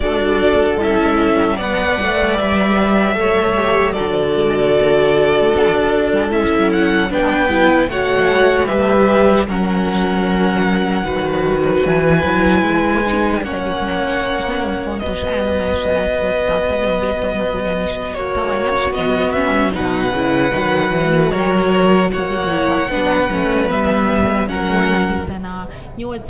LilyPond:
<<
  \new Staff \with { instrumentName = "violin" } { \time 4/4 \tempo 4 = 76 d''4 e''4 fis''4 e''4~ | e''4 d''2. | e''8 fis''8 g''4 fis''4 e''4 | fis''2. gis''4~ |
gis''4 fis''2 dis''4~ | dis''2. cis''4 | dis''8 e''8 fis''2 cis''4 | fis''2 e''4 fis''4 | }
  \new Staff \with { instrumentName = "violin" } { \time 4/4 a'2 d''2 | cis''4 a'2.~ | a'4 b'4 cis''4 b'4 | ais'2 b'2~ |
b'4 cis''2 b'4~ | b'2. fis'4~ | fis'4 b'2 ais'4 | cis''4 b'2 ais'4 | }
  \new Staff \with { instrumentName = "viola" } { \time 4/4 fis'4 e'4 b'2 | a'8 g'8 fis'2. | e'4 d'8 e'8 fis'4 g'4 | cis'2 fis'4. e'8~ |
e'8 dis'8 cis'2 fis'4~ | fis'1 | b8 cis'8 dis'8 e'8 fis'2~ | fis'8 e'8 d'8 cis'8 b4 cis'4 | }
  \new Staff \with { instrumentName = "cello" } { \time 4/4 d'4 cis'4 b8 a8 g4 | a4 d2 d'4 | cis'4 b4 a4 g4 | fis2 dis4 e8 fis8 |
gis4 ais2 b4~ | b2. ais4 | b4 b,8 cis8 dis8 e8 fis4 | ais4 b8 a8 g4 fis4 | }
>>